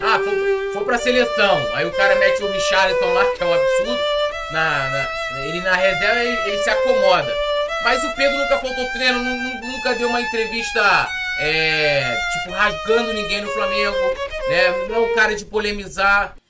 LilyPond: \new Staff \with { instrumentName = "violin" } { \time 4/4 \tempo 4 = 125 g'2 d''2 | c''4 d''4 b'4 c''4 | d''4 e''2. | f''4 e''8 d''8 c''4 d''4 |
e''4 f''4 g''2 | a''2 gis''4 fis''4 | g''4 f''4 dis''2 | cis''4 c''8 cis''16 dis''16 c''4 ais'4 | }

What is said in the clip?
Ah, for, for pra seleção. Aí o cara mete o Richarlison lá, que é um absurdo. Na, na- ele na reserva, ele, ele se acomoda. Mas o Pedro nunca faltou treino, nu- nu- nunca deu uma entrevista, é, tipo, rasgando ninguém no Flamengo, né? Não é um cara de polemizar.